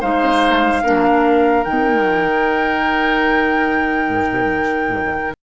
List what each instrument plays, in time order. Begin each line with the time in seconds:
0.00 bassoon G#3, clarinet D#4, oboe C5, flute F5
0.83 bassoon A#3, clarinet D4, oboe A#4
1.63 bassoon D#3, clarinet D#4, flute G5